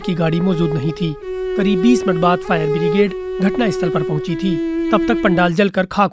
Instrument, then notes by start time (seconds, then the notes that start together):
viola
0.00 G#4
1.22 F#4
2.44 G#4
3.08 F#4
4.28 E4